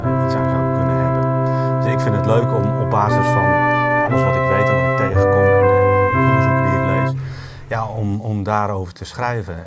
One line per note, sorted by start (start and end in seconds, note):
0.00 3.07 C3
0.00 3.07 E4
0.00 7.12 G4
0.00 3.06 C5
3.06 4.08 B2
3.06 4.09 D4
3.06 4.08 D5
4.08 5.10 C3
4.08 5.11 C4
4.08 5.11 E5
5.11 6.12 G2
5.11 6.12 B3
5.11 5.62 D5
5.62 7.14 C5
6.12 7.14 C3
6.12 7.14 E4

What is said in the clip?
iets aan zou kunnen hebben. Dus ik vind het leuk om op basis van alles wat ik weet en wat ik tegenkom en, en onderzoeken die ik lees, ja, om, om daarover te schrijven.